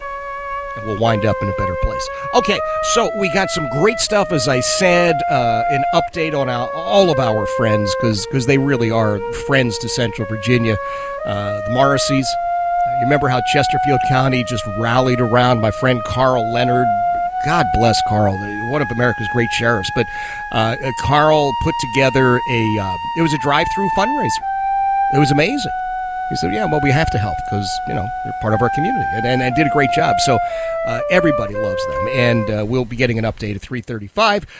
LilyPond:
\new Staff \with { instrumentName = "flute" } { \time 4/4 \tempo 4 = 59 cis''4 c''4 cis''8 dis''8 e''4 | dis''4 f''4 cis''4 c''4 | ais'2 cis''4 dis''4 | f''4 fis''4 dis''2 |
f''4 fis''4 gis''2~ | gis''8 ais''2~ ais''8 a''4 | g''4 fis''2. | g''4 f''4 e''8 d''8 c''4 | }